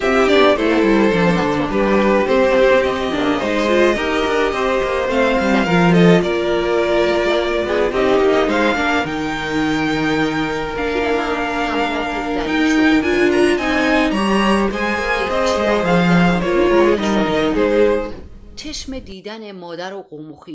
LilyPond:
<<
  \new Staff \with { instrumentName = "violin" } { \time 4/4 \tempo 4 = 106 e''8 d''8 c''2 b'4 | c''4 dis''2.~ | dis''4 f''4. dis''8 d''4~ | d''2 dis''4 f''4 |
g''2. f''4~ | f''2 g''4 gis''8 ais''8 | gis''4 ais''4 gis''4 dis''4 | f''4 cis''4 dis''4 c''4 | }
  \new Staff \with { instrumentName = "violin" } { \time 4/4 g'4 a'2 g'4~ | g'2 c''4 ais'4 | c''2 ais'8 a'8 ais'4~ | ais'4. gis'8 g'4 c''8 ais'8~ |
ais'1~ | ais'1 | dis''4 cis''4 c''2~ | c''4. ais'16 gis'16 ais'4 gis'4 | }
  \new Staff \with { instrumentName = "viola" } { \time 4/4 c'8 d'8 e'4 d'2 | c'4. d'8 dis'8 f'8 g'4~ | g'4 c'4 f'2~ | f'2 dis'4. d'8 |
dis'2. d'4~ | d'2 dis'4 f'4 | dis'4 g'4 gis'2~ | gis'4 f'4 dis'2 | }
  \new Staff \with { instrumentName = "cello" } { \time 4/4 c'8 b8 a8 g8 f8 d8 g4 | c'4. ais8 gis4 dis'8 d'8 | c'8 ais8 a8 g8 f4 ais4~ | ais4. b8 c'8 ais8 gis8 ais8 |
dis2. ais4~ | ais2 dis'4 d'4 | c'4 g4 gis8 ais8 c'8 gis8 | f4 ais8 gis8 g8 dis8 gis4 | }
>>